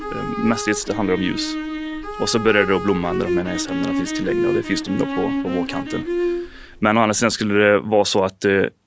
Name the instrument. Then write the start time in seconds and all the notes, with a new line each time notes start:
viola
0.00 G#4
0.86 D#4
2.03 G#4
3.04 F#4
3.24 F4
3.46 D#4
3.66 C#4
4.04 D#4
4.26 F4
4.63 D#4
4.87 C#4
5.45 C4
5.67 C#4
5.86 D#4
6.05 F4